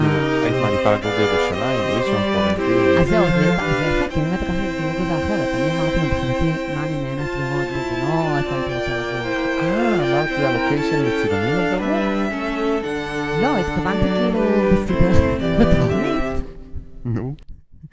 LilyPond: <<
  \new Staff \with { instrumentName = "violin" } { \time 4/4 \tempo 4 = 117 dis''2 f''4 dis''4 | d''4 c''4 f''2 | g''1~ | g''2 a''2~ |
a''4 g''2 f''8 g''8~ | g''4 a''8 g''8 f''4 e''4~ | e''4 fis''2 d''4 | b'4 c''4 d''4 e''4 | }
  \new Staff \with { instrumentName = "violin" } { \time 4/4 ais'4 c''4 d''4 c''4~ | c''8 b'8 g'4 c''4 b'4 | c''1~ | c''1 |
d''2 c''4. d''8 | c''8 ais'8 a'2 b'4 | a'1 | g'4 e'4 g'2 | }
  \new Staff \with { instrumentName = "viola" } { \time 4/4 g'2 gis'4 g'4~ | g'4 e'4 f'8 a'8 g'8 f'8 | e'1~ | e'2 f'2~ |
f'2 e'4 f'4 | e'2 d'2 | cis'4 d'2.~ | d'4 c'4. b8 c'4 | }
  \new Staff \with { instrumentName = "cello" } { \time 4/4 dis'4 c'4 b4 c'4 | g4 c'4 f4 d'4 | c'1~ | c'2 f'4 e'4 |
d'8 c'8 ais2 a8 ais8 | c'4 cis'4 d'4 g4 | a4 d2 fis4 | g4 a4 e4 d8 c8 | }
>>